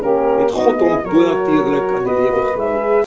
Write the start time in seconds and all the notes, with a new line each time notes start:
0.00 A#3 C#4 G4 A#4
0.51 B3 D#4 F#4 D#5
0.76 E4 G#4
1.02 F#3 F#4 A#4 C#5
2.02 B3 B4 D#5
2.31 A#3
2.55 G#3 G#4 E5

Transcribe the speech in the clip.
het God hom bonatuurlik aan die lewe gehou.